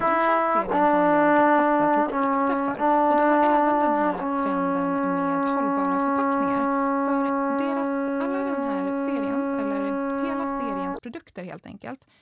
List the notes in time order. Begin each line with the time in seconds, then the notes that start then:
0.00 E4
0.72 D4
2.10 C#4
2.78 D4
4.19 C#4